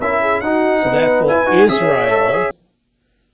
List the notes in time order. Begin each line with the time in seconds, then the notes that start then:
0.00 C#4 E4 A#4 E5
0.21 G#4
0.40 D#4 F#4 F#5
0.81 B3 B4
1.27 E4 G#5
1.45 D#4 F#4
1.68 C#4 G#4 C#5 E5
2.09 A4
2.32 G#4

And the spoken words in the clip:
So therefore Israel,